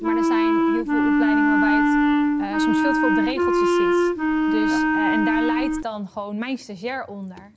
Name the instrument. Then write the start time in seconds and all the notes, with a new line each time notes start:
clarinet
0.00 E4
0.84 D4
2.48 D#4
3.34 F4
4.14 D#4